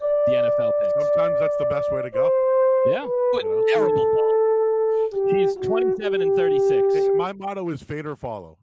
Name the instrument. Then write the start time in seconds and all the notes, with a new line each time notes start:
horn
0.00 D5
2.13 C5
3.02 B4
3.41 A4
5.12 G4
5.55 F#4
6.00 G4